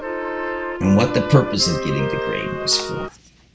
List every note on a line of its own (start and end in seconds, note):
0.00 0.78 D#4
0.00 1.58 F4
0.00 0.78 A4
0.00 0.77 C5
0.79 1.55 D4
0.79 1.58 B4
0.79 1.57 D5
1.57 1.96 C4
1.57 2.35 G4
1.57 2.70 C5
1.57 3.08 D#5
1.96 2.35 A#3
2.35 3.08 G#3
2.35 3.08 F#4
2.70 3.08 A#4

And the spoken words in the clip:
and what the purpose of getting the grain was for.